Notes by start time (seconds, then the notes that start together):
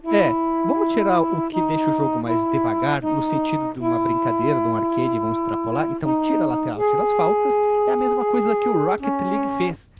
0.00 E4
1.50 D#4
2.23 E4
2.98 D#4
3.76 E4
6.00 D#4
6.74 G#4
8.96 C#4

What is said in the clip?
É, Vamos tirar o que deixa o jogo mais devagar, no sentido de uma brincadeira, de um arcade, vamos extrapolar. Então, tira a lateral, tira as faltas. É a mesma coisa que o Rocket League fez.